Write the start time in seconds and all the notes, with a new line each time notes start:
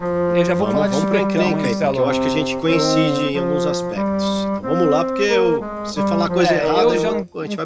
0.00 F3
0.63 G3
1.96 C3
2.66 C4
3.33 F3
3.95 G3
4.62 C4
5.27 A#3
5.59 G#3
5.95 G3
6.28 F3
6.60 D#3